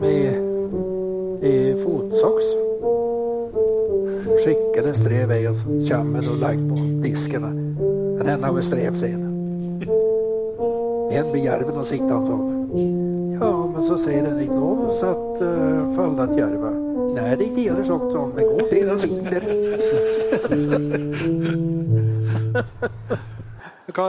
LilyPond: \new Staff \with { instrumentName = "tuba" } { \time 4/4 \tempo 4 = 85 g4 fis4 g4 a4 | ais4 a8 g8 a4 a,4 | d2. g4 | f2 a4 ais4~ |
ais4 c'4 f4 f'8 e'8 | d'8 c'8 ais4 c'4 d'4 | b4 c'8 b8 a8 g8 fis8 gis8 | a4 d4 e4 a,4 | }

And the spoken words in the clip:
med i fotsaks. Skikkelig strev vei, og så kommer han og legger på disken. Den har vi strev, sier han. Igjen blir jerven og sitter han sånn. Ja, men så sier han ikke lov å sette uh, felle til jerva. Nei, det er ikke ille sagt sånn, men gå tid, da sitter han der. Hva